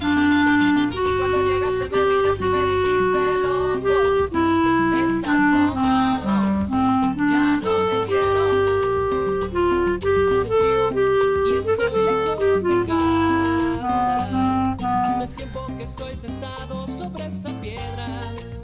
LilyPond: \new Staff \with { instrumentName = "clarinet" } { \time 4/4 \tempo 4 = 126 d'2 fis'2 | g'4 fis'2. | g'4 e'2 d'4 | c'4 g4 c'4 d'4 |
a'4 g'2. | f'4 g'4 a'4 g'4~ | g'8 a'16 ais'16 a'4 g'8 f'8 e'4~ | e'4 b4 c'4 b4 | }